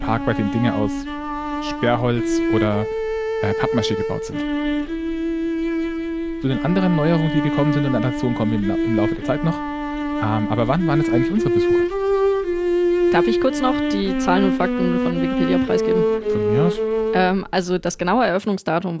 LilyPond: \new Staff \with { instrumentName = "viola" } { \time 4/4 \tempo 4 = 111 cis'2 d'2 | e'4 a'2. | d'4 e'2. | d'1 |
e'4 d'2. | e'4 f'4 g'4 f'4~ | f'4 d'4 c'4 b4 | c'4 a4 gis4 a4 | }